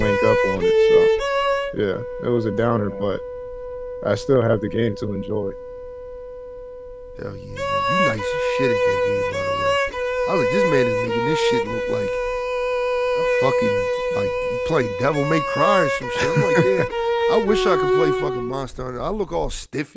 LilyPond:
\new Staff \with { instrumentName = "violin" } { \time 4/4 \tempo 4 = 103 b'4 a'4 cis''4 b'4~ | b'1~ | b'1~ | b'4 cis''4 b'2 |
cis''4 b'2 ais'4 | b'1~ | b'2 cis''4. b'8~ | b'4 ais'4 fis'2 | }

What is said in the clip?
link up on it, so yeah, it was a downer, Yeah. but I still have the game to enjoy. Hell yeah, man. You nice as shit at that game, by the way. I was like, this man is making this shit look like a fucking like he playing Devil May Cry or some shit. I'm like, yeah, I wish I could play fucking Monster Hunter. I look all stiff